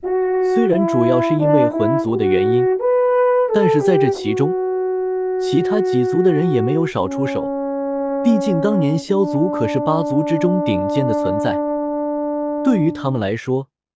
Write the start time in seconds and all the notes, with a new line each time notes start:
0.03 F#4
0.71 E4
1.40 D4
1.71 E4
2.10 F#4
2.79 B4
3.49 A4
3.80 G4
4.15 F#4
6.97 C#4
9.08 D4